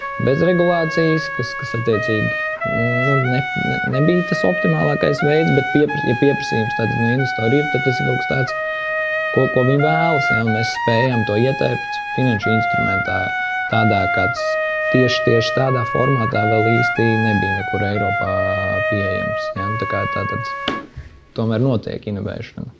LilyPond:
\new Staff \with { instrumentName = "trumpet" } { \time 4/4 \tempo 4 = 92 cis''2. dis''4 | e''4 fis''4 dis''2 | fis''4 gis''2 fis''4~ | fis''4 dis''2 f''4 |
fis''8 ais''8 gis''2 f''4 | fis''4 f''4 dis''2 | cis''4 f''4 gis''4 fis''8 f''8 | dis''2 cis''2 | }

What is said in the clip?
bez regulācijas, kas, kas attiecīgi nu, ne, ne, nebija tas optimālākais veids, bet, piepras, ja pieprasījums no investora ir, tad tas ir kaut kas tāds ko, ko viņi vēlas. Ja, mēs spējam to ietērpt finanšu instrumentā, tādā kāds. Tieši, tieši tādā formātā vēl īsti nebija nekur Eiropā pieejams. Ja? Tā, kā, tā tad tomēr notiek inovēšana.